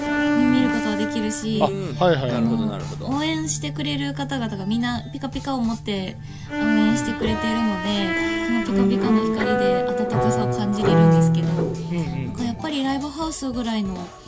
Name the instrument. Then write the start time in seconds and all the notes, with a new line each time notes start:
double bass
0.00 D4
1.43 D3
6.49 D4
7.25 D#4
7.95 E4
8.67 G3
9.04 A3
9.41 B3
10.13 B2
10.86 E3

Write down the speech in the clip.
ね、見ることはできるしはいはい。なるほど、あのなるほど。応援してくれる方々がみんなピカピカを持って応援してくれているので、そのピカピカの光で温かさを感じれるんですけど、うんうん。なんかやっぱりライブハウスぐらいの